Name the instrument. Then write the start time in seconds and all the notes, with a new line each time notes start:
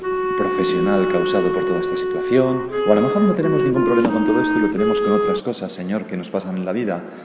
clarinet
0.00 F#4
2.69 G#4
3.40 F#4
3.73 F4
4.06 D#4
4.74 G#4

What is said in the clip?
profesional causado por toda esta situación, o a lo mejor no tenemos ningún problema con todo esto y lo tenemos con otras cosas, Señor, que nos pasan en la vida,